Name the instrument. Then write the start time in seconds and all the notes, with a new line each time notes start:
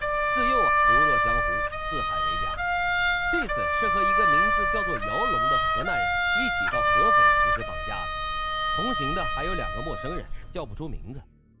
oboe
0.00 D5
1.70 D#5
2.57 F5
3.48 D5
5.00 D#5
5.84 F5
6.72 D5
7.59 D#5